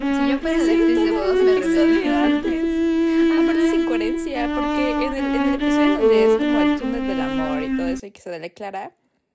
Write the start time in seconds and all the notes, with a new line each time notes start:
0.00 C#4
0.42 E4
1.22 F#4
1.63 E4
2.03 D4
2.43 E4
4.33 D4
5.17 C#4
5.59 D4
5.99 A3
6.38 D4
6.80 C4